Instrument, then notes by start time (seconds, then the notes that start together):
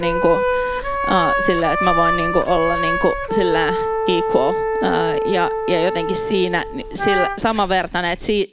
oboe
0.00 B4
0.83 C#5
1.62 D5
2.46 C#5
3.28 A4
6.97 G4